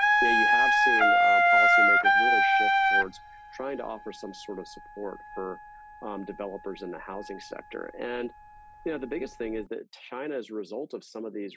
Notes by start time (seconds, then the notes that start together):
0.00 G#5
1.00 F5
2.04 G5
3.04 G#5